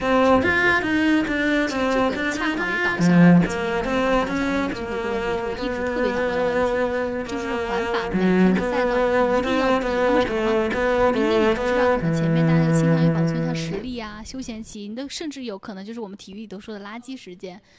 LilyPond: \new Staff \with { instrumentName = "cello" } { \time 4/4 \tempo 4 = 140 c'4 f'4 dis'4 d'4 | c'4 d'8 dis'8 f'4 f4 | ais4 c'4 cis'4 ais4~ | ais4 b2.~ |
b4 ais2 fis4 | b2 c'4 b4 | a4 b4 a4 b4 | e1 | }